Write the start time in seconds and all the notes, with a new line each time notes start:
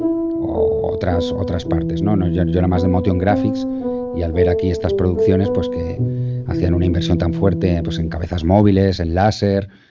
0.00 E4
0.54 A3
1.09 B3
1.65 E3
2.72 B3
3.27 C4
3.80 B3
4.33 A3
4.86 G3
5.15 A3
5.42 B3
5.98 B2
6.49 E3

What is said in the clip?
otras, otras partes. ¿no? yo, era más de motion graphics y al ver aquí estas producciones, pues que hacían una inversión tan fuerte pues, en cabezas móviles, en láser,